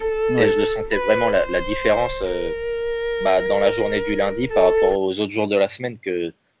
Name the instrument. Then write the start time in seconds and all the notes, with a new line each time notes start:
viola
0.00 A4
0.90 B4
1.34 C5
2.25 A#4
4.50 A4